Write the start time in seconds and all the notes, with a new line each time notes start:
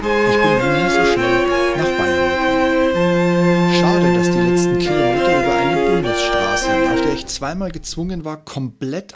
0.00 G#3 G#4 C5 G#5
0.60 C#4 F4 F5
0.91 G#4
1.14 C4 C#5 G5
1.48 A#3 G#5
1.74 C5 G5
1.81 C4
2.36 E4
2.94 F3 F4 A5
4.85 A#3 D5 F5
5.13 C4 C5
5.43 C#4 A#4
5.73 G#4
6.02 A#3 D5 G5
6.60 C4 E4 C5
6.90 A#4